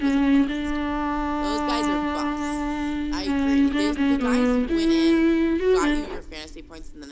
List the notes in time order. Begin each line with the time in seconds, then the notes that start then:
0.00 C#4
0.47 D4
3.25 C#4
3.72 D4
3.96 C#4
4.19 B3
4.69 E4
5.59 F#4
5.80 D4